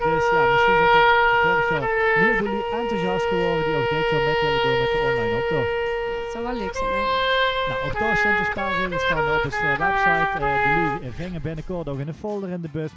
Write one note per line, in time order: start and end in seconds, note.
0.00 1.81 A#4
1.81 2.42 A4
2.44 6.73 A#4
6.74 7.94 C5
7.94 8.55 G#4
8.57 8.87 C#5
8.91 9.15 C5
9.15 9.46 A#4
9.51 9.79 G#4
9.79 10.40 G4
10.40 11.01 G#4